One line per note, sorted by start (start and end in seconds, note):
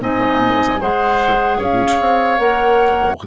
0.00 0.79 C4
0.00 0.79 D#4
0.00 0.80 D#5
0.00 0.81 G#5
0.80 1.59 G#3
0.80 2.37 G#4
0.80 1.58 C5
0.80 1.60 F#5
1.58 1.98 C#4
1.58 3.14 C#5
1.58 2.38 F5
2.00 2.39 C4
2.37 3.14 A#3
2.37 3.14 A#4
2.37 3.14 F#5